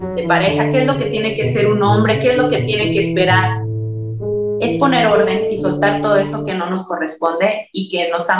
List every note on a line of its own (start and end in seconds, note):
0.00 0.22 F#3
0.22 0.46 E3
0.46 0.92 D3
0.92 1.38 C#3
1.41 1.85 B2
1.85 2.09 A2
2.13 2.33 C#3
2.33 2.56 D3
2.57 2.80 B2
2.81 3.27 E3
3.28 4.20 A2
4.20 4.63 G#3
4.63 5.10 E3
5.11 5.57 A3
5.58 6.51 D3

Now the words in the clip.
de pareja, qué es lo que tiene que ser un hombre, qué es lo que tiene que esperar. Es poner orden y soltar todo eso que no nos corresponde y que nos ha